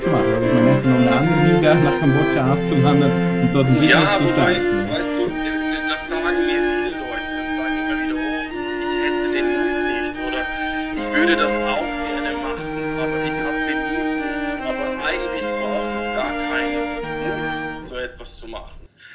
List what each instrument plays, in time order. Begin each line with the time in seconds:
0.00 cello A#3, viola E4, violin G4 C5
0.41 cello A3, viola D4, violin E4
0.61 cello G3
0.82 cello A3, viola C4, violin C5 F5
1.22 cello F3, viola F4, violin A#4
1.44 violin A4
1.61 cello C4, violin A#4 G5
2.03 cello C3, viola E4, violin G4
2.41 cello F3, viola C4, violin A4 F5
3.66 cello A#3, viola D4, violin A#4
4.05 cello C4, viola D#4
4.45 cello D4, viola F4
4.87 cello A#3, viola D4
5.27 cello D#4, viola D#4, violin G5
6.07 cello D4, viola F4, violin G#5
6.89 viola D#4, cello D#4, violin G5
8.14 violin G#5
8.49 cello D4, viola F4, violin A#5
9.34 violin G#5
10.13 viola D#4, cello D#4, violin G5
10.95 cello G#3, violin C5 F5
11.77 cello A#3, viola D4, violin A#4
12.57 cello D#3, viola D#4, violin G5
13.40 cello D#4
14.18 cello D4
14.58 cello C4, violin C5
15.00 cello A#3
15.39 cello G#3, violin F5
16.21 cello A#3, viola D4, violin A#4
17.01 cello D#3, viola A#3, violin G5